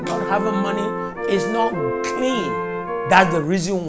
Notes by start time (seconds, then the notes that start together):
0.00 F3 C4 A4
1.14 A#3 F4 D5
1.72 A3 C4 C5
2.27 F3 F4 A4
2.86 A#3 A#4 C#5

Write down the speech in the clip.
not having money, is not clean. That's the reason